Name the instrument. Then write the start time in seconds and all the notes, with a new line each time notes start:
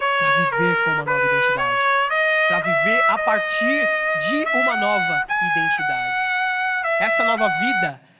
trumpet
0.00 C#5
0.51 A#4
1.06 B4
1.57 C#5
2.10 D#5
2.63 E5
3.16 D#5
4.45 E5
4.71 F#5
5.28 G#5
5.78 F#5
6.83 E5
7.37 F#5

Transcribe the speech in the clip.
para viver com uma nova identidade, para viver a partir de uma nova identidade. Essa nova vida